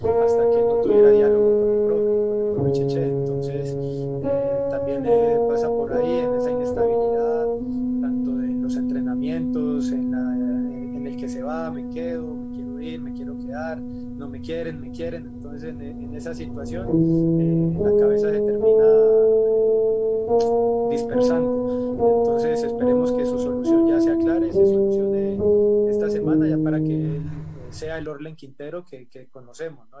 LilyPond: \new Staff \with { instrumentName = "tuba" } { \time 4/4 \tempo 4 = 71 ais4 gis2 cis4~ | cis4 cis'4 ais4 b4 | ais4 b2.~ | b1~ |
b1 | e4 gis4 a2 | ais4 b4 ais4 b4 | e'4 g4 gis4 dis4 | }